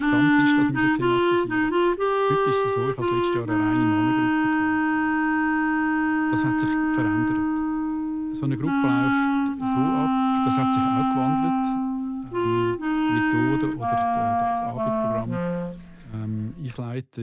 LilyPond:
\new Staff \with { instrumentName = "clarinet" } { \time 4/4 \tempo 4 = 122 d'4. dis'8 f'4 dis'8 f'8 | g'2 f'4 dis'4~ | dis'1~ | dis'1~ |
dis'4. cis'2 c'8~ | c'1~ | c'4 f'4 dis'2 | ais2 a4 f4 | }